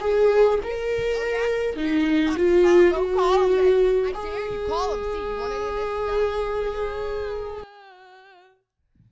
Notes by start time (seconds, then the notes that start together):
0.00 G#4
0.63 A#4
1.75 D#4
2.36 F4
2.94 F#4
4.13 G#4